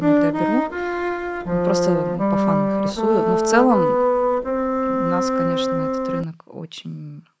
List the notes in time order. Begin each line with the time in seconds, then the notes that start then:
0.00 D4
0.33 D#4
0.70 F4
1.45 F3
2.18 G3
2.96 A3
3.67 B3
4.44 C4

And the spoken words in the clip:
иногда беру, просто ну, по фану их рисую. Но в целом у нас, конечно, этот рынок очень